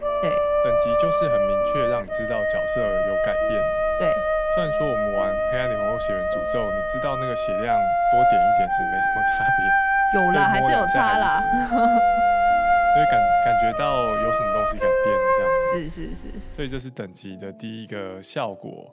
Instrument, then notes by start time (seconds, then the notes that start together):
flute
0.00 D5
2.07 D#5
7.65 F5
8.66 G5
11.69 F5
13.71 D#5
14.79 C5